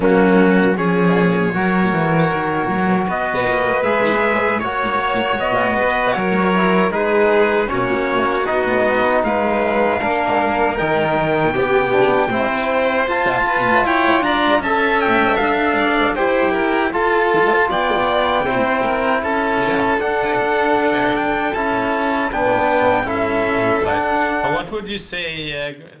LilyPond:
<<
  \new Staff \with { instrumentName = "trumpet" } { \time 4/4 \tempo 4 = 78 fis'4 cis''2. | dis''4 e''4 cis''4 dis''4 | cis''4 b'4 cis''4 dis''4 | f''2 g''2~ |
g''4 a''4 g''8 ais''8 a''8 g''8 | f''4 g''4 a''4 g''4~ | g''4 a''4 fis''4. g''8 | a''4 g''4 e''4 fis''4 | }
  \new Staff \with { instrumentName = "violin" } { \time 4/4 cis'4 gis'4 ais'2 | b'2 cis''4. b'8 | ais'4 gis'4 fis'2 | b'4 ais'2 g'4 |
c''4. b'8 cis''8 d''8 e''4~ | e''8 d''8 c''8 ais'8 a'4 d''4 | c''8 ais'8 a'2.~ | a'4 b'4 a'2 | }
  \new Staff \with { instrumentName = "trombone" } { \time 4/4 ais4 cis'4 fis'2~ | fis'4 gis'4 fis'2~ | fis'8 e'8 dis'4 cis'4 dis'4~ | dis'4 d'4 dis'4 g'8 d'8 |
e'4 f'2 a'4~ | a'4 g'4 f'2 | e'2 d'2 | e'4 d'4 e'4 d'4 | }
  \new Staff \with { instrumentName = "cello" } { \time 4/4 fis4 f4 fis8 e8 dis8 fis8 | b8 ais8 gis4 ais4 b4 | fis4 gis4 ais4 b4 | gis4 ais4 dis4 b4 |
c'4 f'4 e'8 d'8 cis'4 | d'4 e'4 f'4 b4 | c'4 cis'4 d'2 | cis'4 b4 cis'4 d'4 | }
>>